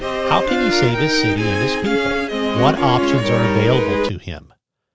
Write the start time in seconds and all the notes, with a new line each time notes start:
0.00 C4 G4 C5 D#5
0.44 D4 F4 F5
0.69 A#4
0.92 D#4 G5
1.36 C4 G#4 G#5
1.83 C#4 F5
2.28 G#3 C4 D#5
2.55 F#4
2.75 A#3 C#4 F4 C#5
3.00 G#3
3.19 G3 D#4 A#4
3.66 G#3 B4
3.88 G#4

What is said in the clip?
How can he save his city and his people? What options are available to him?